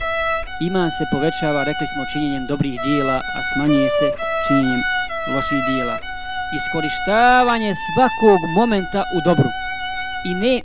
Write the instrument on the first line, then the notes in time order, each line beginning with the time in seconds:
violin
0.00 E5
0.46 F#5
2.76 E5
3.20 F#5
3.67 D5
4.18 E5
4.62 F#5
5.08 E5
6.02 F#5
7.37 A5
8.77 F#5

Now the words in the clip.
Iman se povećava, rekli smo, činjenjem dobrih dijela, a smanjuje se činjenjem loših dijela. Iskorištavanje svakog momenta u dobru. I ne,